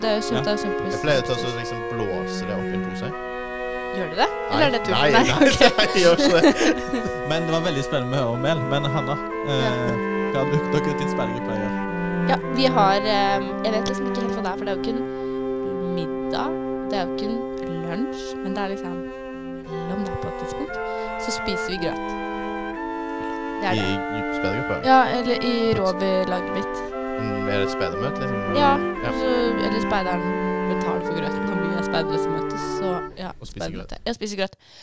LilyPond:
<<
  \new Staff \with { instrumentName = "trumpet" } { \time 4/4 \tempo 4 = 58 cis''2. dis''4 | e''4 fis''4 dis''2 | e''4 c''2 b'4 | c''4 d''4 e''2~ |
e''1 | f''4 g''4 a''4 f''4 | e''4 d''4 e''4 d''4 | c''2 ais'4 a'4 | }
  \new Staff \with { instrumentName = "viola" } { \time 4/4 gis'4 ais'2 b'4~ | b'4 cis''4 b'2~ | b'4 a'2 g'4~ | g'1~ |
g'2. c''4~ | c''4 b'4 a'2~ | a'4. g'2 f'8 | e'4 a'4. g'4 fis'8 | }
  \new Staff \with { instrumentName = "saxophone" } { \time 4/4 f'2 fis'2 | gis'4 fis'2. | e'2 d'2 | c'4. b8 c'2~ |
c'2. g'4 | a'4 e'2 d'4 | c'4 d'4 c'4 b4 | c'4 d'2. | }
  \new Staff \with { instrumentName = "cello" } { \time 4/4 cis'4 ais4 fis4 b4 | ais8 gis8 ais4 b2 | gis4 a8 g8 fis4 g8 f8 | e8 c8 g4 c2~ |
c4 c'2 b4 | a4 gis4 cis'4 d'4 | a4 b4 c'4 g4 | a8 g8 fis4 g4 d4 | }
>>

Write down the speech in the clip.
Det er jo Ja. kjempe, kjempe Jeg pleier til å liksom blåse det opp i en pose. Gjør du det? Eller er det tull? Nei, nei, ok. nei, jeg gjør ikke det. Men det var veldig spennende å høre om mel. Men Hanna, eh, hva har du, dere din speidergruppe gjør? Ja, vi har eh, Jeg vet liksom ikke helt hva det er, for det er jo ikke en middag, og det er jo ikke en lunsj, men det er liksom mellom der på et tidspunkt. Så spiser vi grøt. Det er det. I speidergruppa? Ja, eller i roverlaget mitt. Men er det et speidermøte, liksom? eller? Ja, ja. Så, eller speideren betaler for grøten når vi er speidere som møtes. Så ja, Og spiser grøt. Ja, spiser grøt.